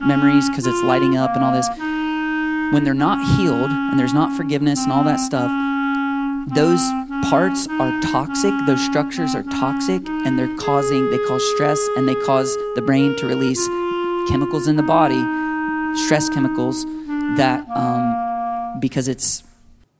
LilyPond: \new Staff \with { instrumentName = "clarinet" } { \time 4/4 \tempo 4 = 102 cis'4 f'4 ais4 dis'4~ | dis'4 cis'2. | c'4 cis'2 c'4 | cis'4 dis'4 cis'4. c'8 |
cis'4 dis'4 gis'2~ | gis'2 ais'4 f'4~ | f'4 dis'2.~ | dis'4 d'4 ais2 | }